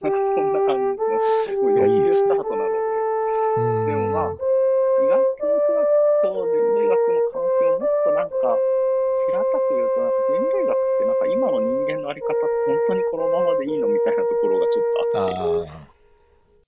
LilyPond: \new Staff \with { instrumentName = "horn" } { \time 4/4 \tempo 4 = 123 g'2 a'4 g'4~ | g'4 a'2.~ | a'4 c''2 d''4~ | d''4 ais'2 c''4 |
d''4 c''2.~ | c''1~ | c''4 ais'2 c''4 | ais'2.~ ais'8 gis'8 | }